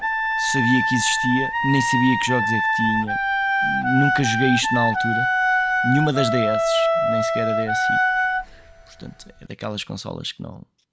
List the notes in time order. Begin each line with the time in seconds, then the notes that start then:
0.00 A5
1.51 A#5
2.27 A5
3.06 G5
3.83 F#5
4.21 G5
4.62 A5
4.94 F#5
6.14 E5
7.65 F#5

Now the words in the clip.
Sabia que existia, nem sabia que jogos é que tinha. Nunca joguei isto na altura. Nenhuma das DS, nem sequer a DSi. Portanto, é daquelas consolas que não.